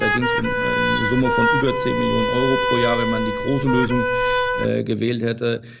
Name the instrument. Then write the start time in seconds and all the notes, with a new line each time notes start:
oboe
0.00 G#4
0.21 A#4
0.43 B4
1.23 A#4
1.65 B4
3.66 A#4
3.88 B4